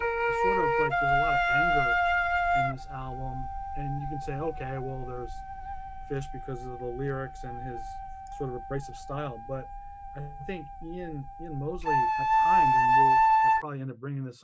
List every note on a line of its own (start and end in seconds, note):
0.00 0.90 A#4
0.90 2.71 F5
2.71 11.81 G5
11.84 13.62 A5